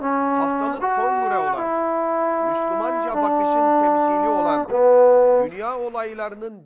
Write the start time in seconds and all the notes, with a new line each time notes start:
0.00 C#4
0.81 F#4
1.57 E4
3.12 D4
4.70 B3